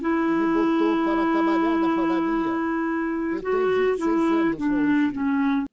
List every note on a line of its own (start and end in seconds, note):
0.00 3.40 E4
3.42 3.97 F#4
3.97 4.54 E4
4.56 5.11 D4
5.11 5.67 C#4